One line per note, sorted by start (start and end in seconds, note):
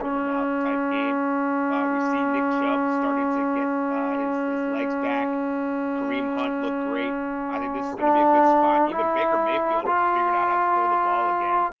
0.00 7.97 C#4
7.98 8.91 D4
8.91 9.84 E4
9.86 11.72 F4